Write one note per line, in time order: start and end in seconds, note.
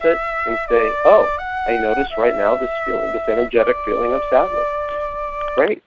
0.00 0.67 E5
0.67 1.38 D5
1.38 2.08 F#5
2.10 3.51 E5
3.55 5.66 D5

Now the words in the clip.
it and say, "Oh, I notice right now this feeling, this energetic feeling of sadness," great,